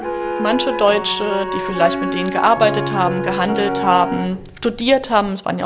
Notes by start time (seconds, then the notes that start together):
0.00 G#3 F4 B4 G#5
0.86 F#3 F#4 C#5 A#5
1.72 C#4 G#5
2.56 C#3 F4
3.03 B4
3.44 F#3 C#4 A#4 F#5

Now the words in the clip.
manche Deutsche, die vielleicht mit denen gearbeitet haben, gehandelt haben, studiert haben, es waren ja